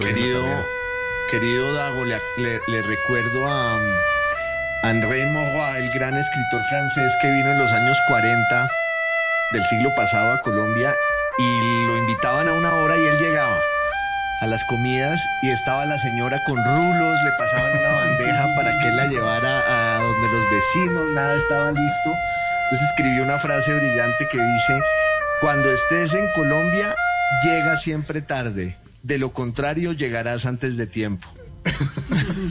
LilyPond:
\new Staff \with { instrumentName = "trumpet" } { \time 4/4 \tempo 4 = 69 b'2. cis''4 | d''4 e''2 fis''4 | f''2 e''4 f''4 | d''4 c''4 d''2 |
g''2. f''4 | dis''4 f''4 d''4 c''4 | ais'4 f''2 dis''4 | f''8 dis''8 d''4 dis''4 f''4 | }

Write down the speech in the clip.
Querido, querido Dago, le recuerdo a André Mauroy, el gran escritor francés que vino en los años 40 del siglo pasado a Colombia y lo invitaban a una hora y él llegaba a las comidas y estaba la señora con rulos, le pasaban una bandeja para que él la llevara a donde los vecinos, nada estaba listo. Entonces escribió una frase brillante que dice, cuando estés en Colombia, llega siempre tarde, de lo contrario llegarás antes de tiempo.